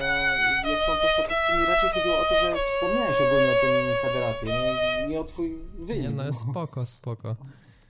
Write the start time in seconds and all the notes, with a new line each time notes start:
0.00 F#5
0.63 D#5
1.29 E5
1.92 D#5
2.54 C#5
4.46 D#5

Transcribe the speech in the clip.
jak są te statystyki, mi raczej chodziło o to, że wspomniałeś ogólnie o tym kaderatio, nie, nie o twój wynik. Nie, no spoko, spoko.